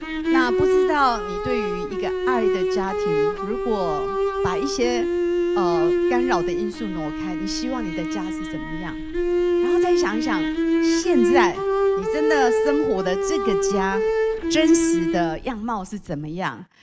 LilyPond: \new Staff \with { instrumentName = "viola" } { \time 4/4 \tempo 4 = 125 dis'8 e'8 fis'4 gis'2 | fis'2 gis'4 g'4~ | g'2 f'2~ | f'2 dis'2~ |
dis'2. f'4~ | f'4 dis'4 e'4 f'4 | g'4 a'2 g'4~ | g'4 a'4 e'2 | }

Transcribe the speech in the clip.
那不知道你对于一个爱的家庭，如果把一些呃，干扰的因素挪开，你希望你的家是怎么样？然后再想一想，现在你真的生活的这个家真实的样貌是怎么样？